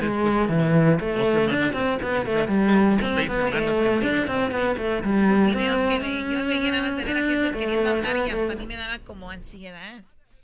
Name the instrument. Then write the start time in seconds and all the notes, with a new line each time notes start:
cello
0.00 G#3
0.48 E3
1.00 A3
1.50 D4
1.73 C4
2.02 B3
2.26 A3
2.48 G3
3.01 C4
3.27 B3
3.52 A3
4.02 D4
4.27 C4
4.51 B3
4.77 A3
5.03 G3
5.53 C4
6.01 C#4
7.06 D4
7.53 A3
8.05 B3
8.30 A3